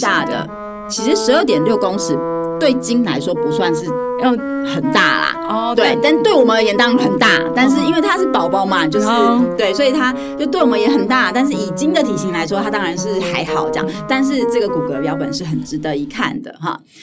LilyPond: \new Staff \with { instrumentName = "bassoon" } { \time 4/4 \tempo 4 = 125 e'4 gis4 a4 b4 | e2. ais4 | b4 cis'4 dis'4 e'4 | ais2 b4 e4 |
e'4 c'4 cis'8 c'8 cis'8 f8 | gis4 cis4 ais4 gis4 | fis4 gis4 cis4 fis8 f8 | dis4 gis4 ais8 b8 cis'4 | }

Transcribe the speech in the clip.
大的其实十二点六公尺对鲸来说不算是。要很大啦，哦，对，但对我们而言当然很大，但是因为它是宝宝嘛，就是对，所以它就对我们也很大。但是以鲸的体型来说，它当然是还好这样。但是这个骨骼标本是很值得一看的哈。